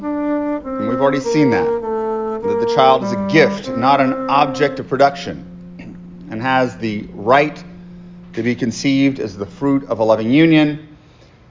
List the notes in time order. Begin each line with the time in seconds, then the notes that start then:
0.00 D4
0.63 C4
1.23 A#3
1.81 A3
2.41 A#3
2.99 G3
3.63 C4
4.79 F3